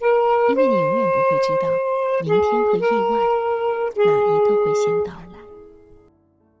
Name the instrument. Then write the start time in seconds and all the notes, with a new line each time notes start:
saxophone
0.00 A#4
0.55 C5
2.25 G#4
2.79 A#4
3.95 G#4